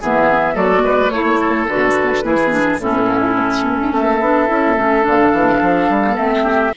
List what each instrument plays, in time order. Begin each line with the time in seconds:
0.00 bassoon E3, clarinet B3, oboe G#4, flute E5
0.54 bassoon F#3, clarinet F#4, oboe A4, flute D5
0.81 bassoon G#3, oboe B4
1.09 bassoon A3, clarinet E4, flute C#5, oboe C#5
1.39 oboe A4
1.67 bassoon D3, clarinet F#4, flute B4
2.23 bassoon E3, clarinet E4, oboe G#4
2.50 clarinet D4
2.78 bassoon A2, clarinet C#4, oboe E4, flute A4
3.90 bassoon A3, oboe A4, flute E5
4.20 bassoon B3, clarinet D4
4.46 bassoon C#4, clarinet E4
4.76 bassoon A3, clarinet C#4
5.01 bassoon D3, clarinet D4
5.07 flute F5
5.32 bassoon E3
5.61 bassoon F3
5.89 bassoon G3
6.16 bassoon A3, clarinet C4, flute E5
6.43 oboe G4